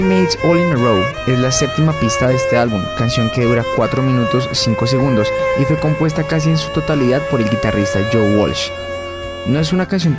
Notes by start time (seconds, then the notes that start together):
0.00 A#4
0.37 C5
0.75 C#5
1.13 D#5
1.90 C#5
2.26 C5
2.68 D#5
3.40 C#5
3.60 C5
3.80 C#5
4.56 C5
6.08 C#5